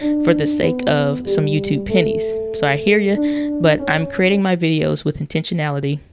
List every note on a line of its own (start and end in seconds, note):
0.00 0.60 D4
0.60 1.23 B3
1.25 1.88 G3
1.88 3.14 A3
3.14 3.77 D4
3.78 4.39 C#4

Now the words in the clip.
for the sake of some YouTube pennies. So I hear you, but I'm creating my videos with intentionality.